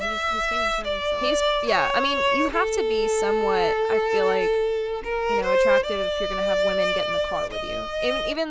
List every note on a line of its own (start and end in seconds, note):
0.00 0.83 E5
0.84 1.66 D5
1.66 2.50 C#5
2.52 5.02 A4
5.04 5.42 A#4
5.42 5.83 C5
5.83 7.50 D5
7.51 8.34 D#5